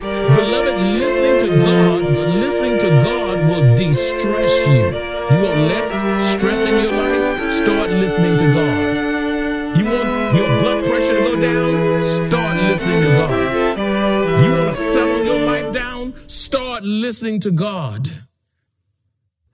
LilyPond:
<<
  \new Staff \with { instrumentName = "violin" } { \time 4/4 \tempo 4 = 122 d''2 c''4 dis''4 | d''1 | c''2 d''2 | e''4 fis''4 g''2 |
fis''1 | e''4 d''4 c''4 b'4~ | b'4 g''4 fis''4 e''4 | d''4 e''4 cis''4 d''4 | }
  \new Staff \with { instrumentName = "violin" } { \time 4/4 ais'2 c''4 a'4 | ais'1 | c''2 ais'2~ | ais'4 a'4 g'4 a'4~ |
a'1 | b'2 a'4 gis'4~ | gis'4 b'4 a'4 g'8 a'8 | b'2 a'2 | }
  \new Staff \with { instrumentName = "viola" } { \time 4/4 g'4 f'2.~ | f'1~ | f'1 | g'4 c'4 d'4 e'4 |
d'1 | b4 e'2.~ | e'4. d'8 c'8 d'8 e'8 f'8 | g'2 e'4 d'4 | }
  \new Staff \with { instrumentName = "cello" } { \time 4/4 g8 a8 ais4 a4 f4 | ais1 | a2 ais4 a4 | g4 a4 b4 cis'4 |
d'1 | gis2 a4 e4~ | e2 a8 b8 c'4 | g4 e4 a4 d4 | }
>>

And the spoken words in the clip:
Beloved, listening to God, listening to God will de-stress you. You want less stress in your life? Start listening to God. You want your blood pressure to go down? Start listening to God. You want to settle your life down? Start listening to God.